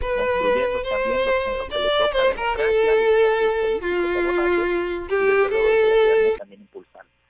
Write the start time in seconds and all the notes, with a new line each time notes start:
0.01 B4
0.83 C5
1.70 D5
2.12 C5
2.36 A#4
2.56 A4
3.80 F4
5.09 G4
5.50 A4